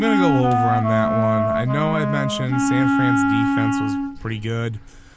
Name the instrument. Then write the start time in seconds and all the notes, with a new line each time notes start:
clarinet
0.00 C#4
0.41 B3
0.82 A3
1.65 G#3
2.48 C#4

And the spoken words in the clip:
gonna go over on that one. I know I mentioned San Fran's defense was pretty good,